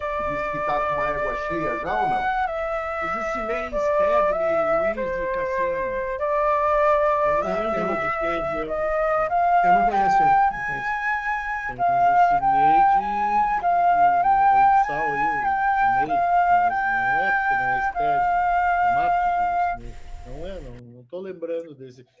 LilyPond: \new Staff \with { instrumentName = "flute" } { \time 4/4 \tempo 4 = 97 d''2. fis''4 | e''2 d''4 e''4 | c''2 d''2 | e''2 dis''4 f''4 |
g''4 gis''2 f''4 | g''4 gis''4 f''4 g''4 | gis''4 g''4 f''4 g''4~ | g''4 f''2. | }